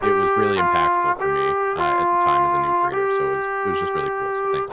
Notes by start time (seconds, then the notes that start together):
0.01 G4
0.57 F4
1.20 G4
1.78 F4
2.91 G4